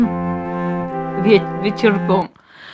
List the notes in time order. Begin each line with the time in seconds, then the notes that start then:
0.00 F2 C4 F4 A4
0.44 F3
0.88 E3 G4
1.79 F3 G#4
2.02 F4